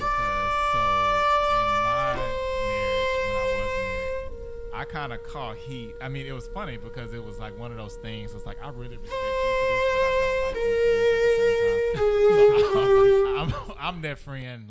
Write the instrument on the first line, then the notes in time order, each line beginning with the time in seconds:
viola
0.00 D5
2.16 C5
4.28 A#4
9.10 C5
10.54 A#4
11.96 G#4
12.69 G4